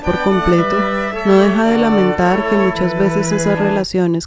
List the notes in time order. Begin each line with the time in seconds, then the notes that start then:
0.00 B3 D4 D5 G5
0.28 A3 F#5
0.56 G3 B4 E5
1.12 A3 A4 C#5
1.38 G4
1.62 D3 F#4 A4 D5
2.19 A3 E4 C#5
2.74 E3 B4
3.28 G#4
3.54 D4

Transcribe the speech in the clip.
por completo, no deja de lamentar que muchas veces esas relaciones